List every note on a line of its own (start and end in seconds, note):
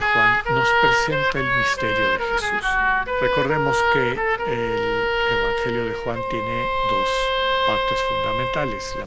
0.00 0.43 G#4
0.45 1.10 A#4
1.10 1.32 C5
1.35 1.76 C#5
1.76 2.19 C5
2.19 2.41 A#4
2.41 2.62 G#4
2.62 3.06 F#4
3.06 3.48 B4
3.48 4.14 A#4
4.15 4.37 A4
4.38 6.13 A#4
6.14 9.05 C5